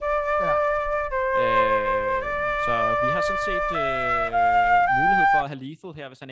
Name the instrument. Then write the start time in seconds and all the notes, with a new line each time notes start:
flute
0.00 D5
1.11 C5
2.21 D5
3.73 E5
4.31 F5
4.86 G5